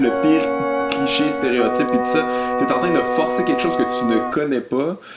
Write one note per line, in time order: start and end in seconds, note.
0.00 1.56 A#3
0.00 1.57 C#4
0.00 1.59 C#5
0.00 1.57 F#5
1.56 4.32 B3
1.56 4.33 F#4
1.56 4.33 B4
1.56 4.33 D#5